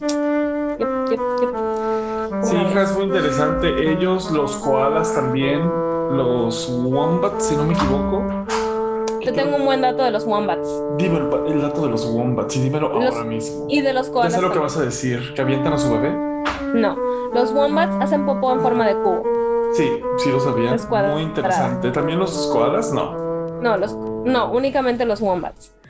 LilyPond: \new Staff \with { instrumentName = "bassoon" } { \time 4/4 \tempo 4 = 78 d'4 c'8 b8 a4 g4 | c'4 fis8 gis8 a4 e4~ | e4 b8 a8 g4 a4 | d1~ |
d1 | d'4. cis'8 b8 a8 g4 | a4 ais4 b4 gis4 | fis8 e8 d4 e4 a,4 | }